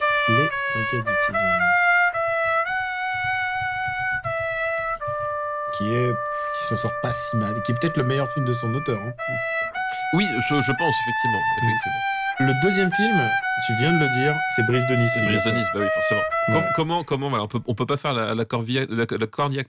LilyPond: \new Staff \with { instrumentName = "trumpet" } { \time 4/4 \tempo 4 = 114 d''4 cis''4 d''8 e''8 f''4 | e''4 fis''2. | e''4. d''2~ d''8~ | d''1~ |
d''4. e''4 fis''4.~ | fis''8 a''2 g''4 fis''8~ | fis''8 g''4 fis''2~ fis''8 | e''2 dis''4 e''4 | }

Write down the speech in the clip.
Les Brigades du Tigre. Qui est, qui s'en sort pas si mal, qui est peut-être le meilleur film de son auteur. hein. Oui, je, je pense, effectivement. effectivement. Le deuxième film, tu viens de le dire, c'est Brise de Nice. C'est Brise de. Nice, bah oui, forcément. Ouais. Comment, comment, voilà, on peut, on peut pas faire la, la, Corvillac- la, la Cornillac,